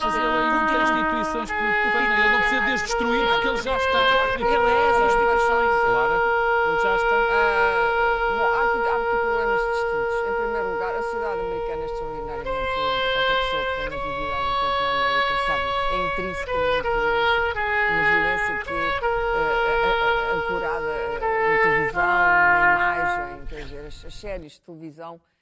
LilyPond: \new Staff \with { instrumentName = "oboe" } { \time 4/4 \tempo 4 = 82 dis'2 gis'2 | ais'4 c''4 ais'2~ | ais'1~ | ais'1~ |
ais'4 c''2 cis''4~ | cis''2~ cis''8 b'8 ais'4 | gis'4. cis''8 ais'2~ | ais'4 a'4 f'2 | }